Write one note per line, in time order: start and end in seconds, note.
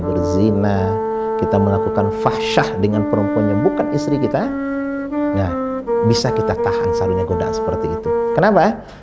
0.00 0.73 D3
0.73 2.89 A3
2.89 4.36 D4
4.37 5.10 C#4
5.10 5.45 D4
5.45 5.82 C4
5.85 6.22 A#3
6.22 6.55 A3
6.55 7.27 A#3
7.27 8.01 A3
8.04 8.39 A#3